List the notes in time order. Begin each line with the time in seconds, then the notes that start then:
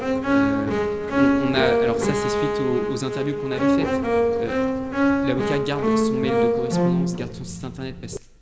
0.00 C4
0.22 C#4
0.69 G#3
1.10 C#4
1.56 A#3
2.03 G#3
3.58 C#4
3.84 C4
4.02 A#3
4.47 C4
4.92 C#4
5.38 G#3
5.82 A3
6.26 A#3
6.71 F3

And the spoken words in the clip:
on, a. Alors, ça, c'est suite aux, interviews qu'on avait faites. L'avocat garde son mail de correspondance, garde son site internet parce